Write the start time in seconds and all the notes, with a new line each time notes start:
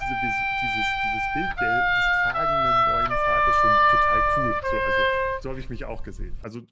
0.00 G5
1.57 F5
2.33 E5
3.09 D5
4.62 C5